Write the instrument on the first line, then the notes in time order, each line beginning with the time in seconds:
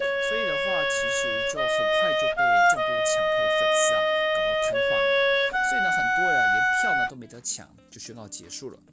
clarinet
0.00 C#5
1.55 D#5
2.36 F5
2.75 D#5
4.72 C#5
5.52 F#5